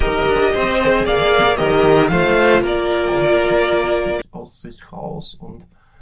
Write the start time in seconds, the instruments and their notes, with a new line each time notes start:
0.00 cello D#4, viola G4, violin A#4 D#5
0.28 cello D4
0.54 cello C4, violin C5
0.81 viola G#4
1.05 cello A#3, violin D5 F5
1.56 cello D#3, viola G4, violin A#4 D#5
2.08 cello A3, viola F4, violin C5 F5
2.61 cello A#3, violin A#4 D5